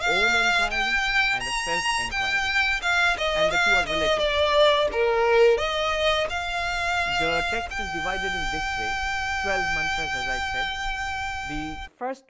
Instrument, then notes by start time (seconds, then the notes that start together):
violin
0.00 F5
0.70 G5
1.40 A#5
2.11 G5
2.82 F5
3.17 D#5
3.50 F5
3.85 D#5
4.18 D5
4.92 A#4
5.57 D#5
6.29 F5
7.70 G5